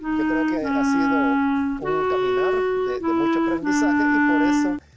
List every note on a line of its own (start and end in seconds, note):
0.00 0.60 D#4
0.60 1.80 C#4
1.82 2.99 F#4
2.99 3.59 E4
3.61 4.79 D4